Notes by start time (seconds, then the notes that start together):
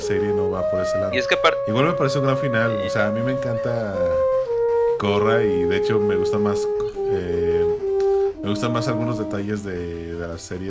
0.00 G#4
0.55 D#5
1.11 C#5
3.91 C5
4.46 A#4
4.99 G#4
6.94 G4
7.24 G#4
7.78 G4
8.34 D#4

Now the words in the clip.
serie no va por ese lado. Y es que aparte... Igual me parece un gran final. O sea, a mí me encanta Corra y de hecho me gusta más. eh, me gustan más algunos detalles de, de la serie